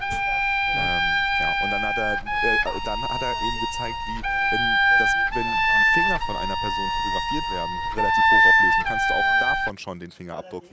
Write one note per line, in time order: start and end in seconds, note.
0.00 2.21 G5
2.25 2.66 G#5
2.66 4.20 A#5
4.23 5.31 G5
5.31 6.19 A5
6.20 7.96 A#5
7.97 8.84 A5
8.84 9.70 G5